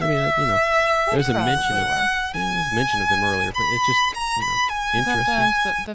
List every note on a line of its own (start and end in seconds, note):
0.00 1.18 E5
1.18 2.33 F#5
2.33 3.51 G#5
3.54 4.13 B5
4.14 4.41 A#5
4.41 4.68 B5
4.68 5.86 G#5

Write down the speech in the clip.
I mean, I- you know, They there's a mention of were. yeah, there's a mention of them earlier, but it's just you know Interesting. Sometimes the, the